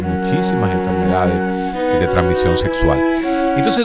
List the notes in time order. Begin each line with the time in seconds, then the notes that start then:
0.00 F#3 C#4 A#4 F#5
1.72 B3 D#4 B4
2.04 C#4 F#4
2.33 D#4
2.61 E4 G#5
3.20 C#4 C#5 F#5